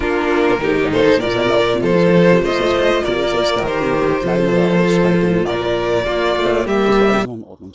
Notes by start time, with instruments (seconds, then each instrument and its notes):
0.00 cello A#3, viola D4, violin F4 A#4
0.59 cello D#3, viola D#4, violin G4
0.91 violin A4 C5
1.18 cello A#2, viola F4, violin A#4 D5
1.82 cello F3, violin A4 C5
2.41 cello A3, violin C5 D#5
3.03 cello A#3, violin A#4 D5
3.61 cello D#3, viola G4, violin C5
4.22 cello F3, viola F4, violin A4
5.45 cello A#2, violin A#4 D5
6.05 cello A#3, viola A#3, violin F4
6.36 cello A3
6.65 cello G3, violin G4 E5